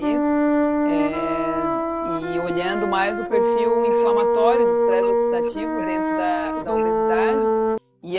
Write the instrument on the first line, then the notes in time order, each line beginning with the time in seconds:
bassoon
0.00 D4
1.11 E4
2.21 F4
3.29 A#3
5.53 D#4
6.67 A3